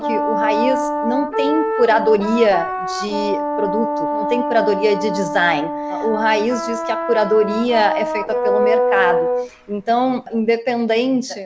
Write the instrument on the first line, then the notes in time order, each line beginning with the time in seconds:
trombone
0.00 D4
1.32 A4
1.89 D4
2.20 E4
2.51 F#4
3.08 D4
6.49 E4
7.68 D#4
8.28 B3